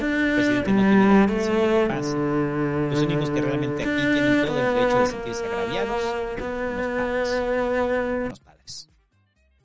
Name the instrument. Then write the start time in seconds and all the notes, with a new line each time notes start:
cello
0.00 D4
0.66 G3
1.28 A3
1.90 D3
3.84 D4
4.47 B3
5.09 A#3
6.39 B3